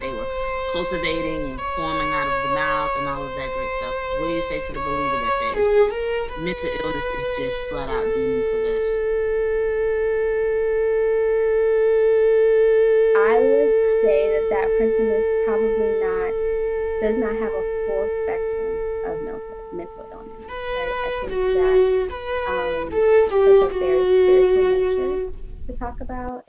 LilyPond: \new Staff \with { instrumentName = "viola" } { \time 4/4 \tempo 4 = 76 c''2 cis''2 | c''2 cis''4 gis'8 ais'8 | b'2 a'2~ | a'1~ |
a'1~ | a'1~ | a'2 b'4 fis'4 | b'4 a'8 g'8 fis'2 | }